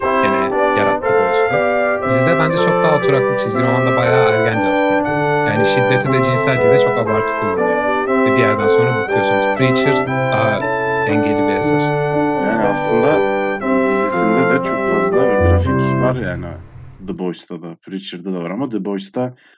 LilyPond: <<
  \new Staff \with { instrumentName = "trumpet" } { \time 4/4 \tempo 4 = 119 c''4 d''4 f''2 | e''4 d''2 e''4 | fis''4 g''4 fis''4 g''4 | e''2 c''4 d''4 |
e''4 fis''4 g''4 e''4 | g''4 a''4 fis''2~ | fis''4 g''2 e''4 | f''4 e''4 d''4 c''4 | }
  \new Staff \with { instrumentName = "horn" } { \time 4/4 g'2 c''4 d''4 | c''2 b'4 c''4~ | c''4 b'4 a'4 b'4 | g'8 a'8 b'4 a'4. g'8~ |
g'4 a'4 b'4 g'4 | c''4 a'2.~ | a'4 b'2 g'4 | a'4 g'4. f'8 e'4 | }
  \new Staff \with { instrumentName = "trombone" } { \time 4/4 e'4 d'4 a'4 g'4~ | g'4 a'4 g'2 | a'8 e'8 d'2. | c'4 b4 e'4 d'4 |
c'2 d'4 c'8 d'8 | e'2 d'2~ | d'2. c'4~ | c'2 b4 g4 | }
  \new Staff \with { instrumentName = "tuba" } { \time 4/4 c'4 b4 a4 b4 | c'4 f4 g4 c'4 | a4 d'4 d4 g4 | c'4 gis4 a4 b4 |
c'4 a4 g4 c'4 | c4 cis'4 d'4 d4 | d'8 c'8 b8 a8 g4 c'4 | f4 g8 f8 g8 f,8 c4 | }
>>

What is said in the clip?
gene yarattı Boys'u da. Dizide bence çok daha oturaklı çizgi romanda bayağı ergence aslında. Yani şiddeti de cinselliği de çok abartı kullanıyor. Ve bir yerden sonra bıkıyorsunuz. Preacher daha dengeli bir eser. Yani aslında dizisinde de çok fazla grafik var yani. The Boys'ta da, Preacher'da da var ama The Boys'ta